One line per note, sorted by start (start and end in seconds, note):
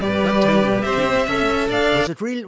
0.00 0.84 G3
0.00 1.26 G4
0.00 0.84 B4
0.00 0.81 D5
0.81 1.26 C4
0.81 1.26 C5
0.81 1.65 E5
1.26 1.68 C#4
1.26 2.07 A4
1.26 1.68 E5
1.68 2.07 D4
1.68 2.07 D5
1.68 2.07 F5